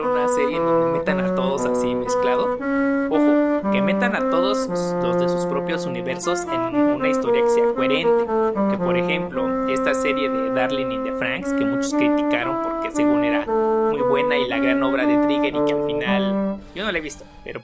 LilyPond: \new Staff \with { instrumentName = "bassoon" } { \time 4/4 \tempo 4 = 116 b4 e4 fis4 b,4 | b4 cis'4 d'4 g4 | c'4 f2. | f'8 e'8 d'8 c'8 ais4 c'8 ais8 |
a8 g8 f4 c'2~ | c'2 cis'4 d'4 | e'4 d'4 a4 b4 | cis'4 d'4 d4 g4 | }